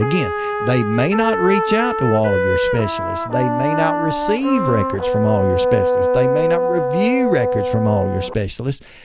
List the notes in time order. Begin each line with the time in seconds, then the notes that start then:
0.00 G#4
1.11 A4
2.23 B4
2.78 E4
3.30 D4
4.42 C4
4.98 B3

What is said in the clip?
Again, they may not reach out to all of your specialists. They may not receive records from all your specialists. They may not review records from all your specialists.